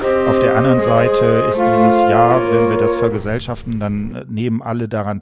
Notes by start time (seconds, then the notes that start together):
0.00 C4 G4 C5 D#5
0.77 G#3 G#4
1.54 A3 F4 F5
2.33 A#3 A#4 C#5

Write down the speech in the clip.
Auf der anderen Seite ist dieses Ja, wenn wir das vergesellschaften, dann nehmen alle daran